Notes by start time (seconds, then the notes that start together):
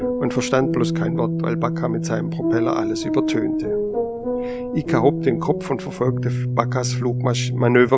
0.00 B3
0.60 E3
2.40 E4
3.01 D#4
3.62 G#3
3.93 A#3
4.23 B3
4.85 E3
5.45 F#3
6.04 B2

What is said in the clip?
Man verstand bloß kein Wort, weil Baka mit seinem Propeller alles übertönte. Ika hob den Kopf und verfolgte Bakas Flugmanöver